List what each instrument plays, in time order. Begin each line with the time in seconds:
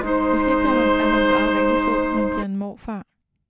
0.00 bassoon G#3, clarinet D#4, flute C5, oboe C5